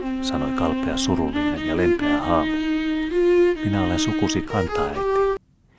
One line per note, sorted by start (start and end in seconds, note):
0.00 1.33 C4
1.33 1.55 D4
1.57 1.78 D#4
1.78 1.99 F4
1.99 2.21 D4
2.21 3.11 D#4
3.11 3.55 F4
3.55 4.45 D#4
4.50 4.68 A#4
4.68 4.91 G#4
4.95 5.37 G4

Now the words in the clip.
sanoi kalpea surullinen ja lempeä haamu. Minä olen sukusi kantaäiti.